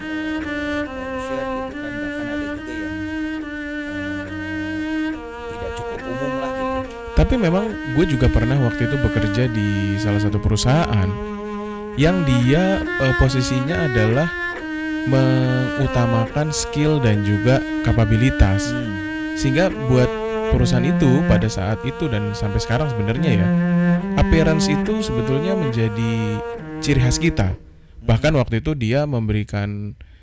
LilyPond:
\new Staff \with { instrumentName = "cello" } { \time 4/4 \tempo 4 = 70 dis'8 d'8 c'4 d'4 dis'4 | d'4 dis'4 ais4 c'4 | ais4 dis'4 d'4 dis'4 | gis2 cis'8 dis'8 f'8 cis'8 |
fis'8 f'8 dis'4 d'8 c'8 ais4 | dis'4 d'4 dis'4 a4 | f4 ais2 f4 | g4 a4 ais4 dis4 | }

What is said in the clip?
eh, polo shirt gitu kan. Bahkan ada juga yang eh, tidak cukup umum lah gitu. Tapi memang gue juga pernah waktu itu bekerja di salah satu perusahaan yang dia eh, posisinya adalah mengutamakan skill dan juga kapabilitas. Hmm. Sehingga buat perusahaan itu pada saat itu dan sampai sekarang sebenarnya ya, appearance itu sebetulnya menjadi ciri khas kita. Bahkan waktu itu dia memberikan